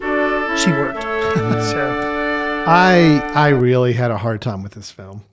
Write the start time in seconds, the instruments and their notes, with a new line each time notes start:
0.00 bassoon D4, clarinet F#4, oboe A4, flute D5
0.45 bassoon C#4, clarinet E4, flute E5
0.92 bassoon A3, clarinet A4, oboe C#5
1.37 bassoon D4, oboe D5, flute F#5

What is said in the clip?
she worked. so I I really had a hard time with this film.